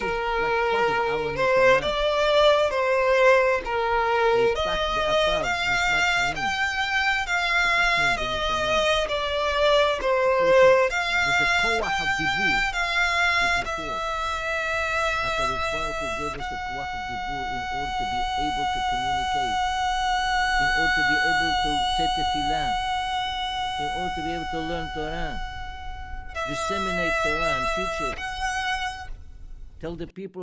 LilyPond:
\new Staff \with { instrumentName = "violin" } { \time 4/4 \tempo 4 = 66 ais'4. c''8 d''4 c''4 | ais'4 dis''4 f''4 g''4 | f''4 dis''4 d''4 c''4 | f''4 g''4 f''4 e''4~ |
e''2 fis''2~ | fis''1~ | fis''1~ | fis''4 e''2 fis''4 | }